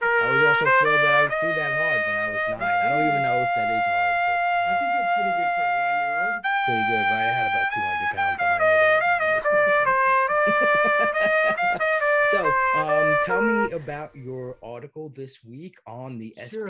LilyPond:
\new Staff \with { instrumentName = "trumpet" } { \time 4/4 \tempo 4 = 140 ais'4. c''8 d''4 dis''4~ | dis''2 f''2~ | f''1~ | f''2. g''4~ |
g''2 gis''4 g''8 f''8 | dis''4 f''8 dis''8 d''4 c''4 | d''2 dis''4 f''8 dis''8 | d''4 c''4 d''4 ais'4 | }